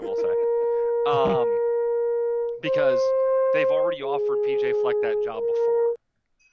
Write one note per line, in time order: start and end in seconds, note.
0.00 2.63 A#4
2.63 3.96 C5
3.99 5.32 G#4
5.33 5.96 A#4